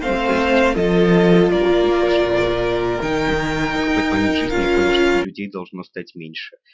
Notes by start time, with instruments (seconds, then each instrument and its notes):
0.00 cello A3, viola C4, violin C5 F5
0.75 cello F3, viola F4, violin A4 D#5
1.49 cello A#3, violin A#4 D5
2.23 cello A#2
3.01 cello D#3, viola D#4, violin G5
3.75 cello D#4
4.49 cello C#4, viola F4, violin F5